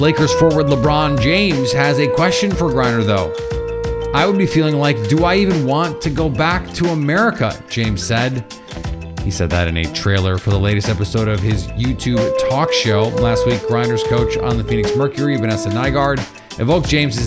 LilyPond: \new Staff \with { instrumentName = "horn" } { \time 4/4 \tempo 4 = 119 ais'8 b'8 cis''2 b'4~ | b'4 ais'2.~ | ais'1~ | ais'16 b'2.~ b'8.~ |
b'1~ | b'1 | c''4 b'8 a'8 b'4 a'4~ | a'4 gis'4 e'2 | }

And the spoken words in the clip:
Lakers forward LeBron James has a question for Griner, though. I would be feeling like, do I even want to go back to America? James said. He said that in a trailer for the latest episode of his YouTube talk show. Last week, Griner's coach on the Phoenix Mercury, Vanessa Nygaard, evoked James's